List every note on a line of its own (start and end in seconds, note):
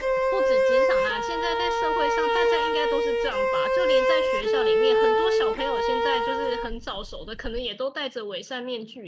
0.00 1.09 C5
1.09 3.31 A#4
3.31 4.42 C5
4.43 5.55 A4
5.57 6.68 A#4